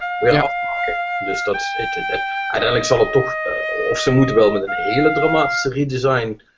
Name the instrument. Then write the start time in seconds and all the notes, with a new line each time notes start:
trumpet
0.00 F5
1.53 G5
2.58 D#5
4.66 F5